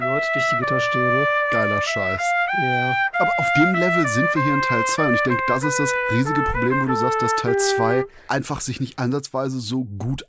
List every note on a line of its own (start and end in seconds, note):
0.00 0.61 E5
0.61 1.86 D5
1.86 2.17 E5
2.17 2.47 F5
2.47 3.09 G5
3.13 3.73 F5
3.73 4.03 E5
4.03 4.35 D5
4.36 4.97 C5
4.97 5.28 D5
5.29 5.61 C5
5.61 6.24 B4
6.25 6.53 A4
6.53 6.69 B4
6.70 6.86 C5
6.88 7.46 A4
7.46 8.08 G4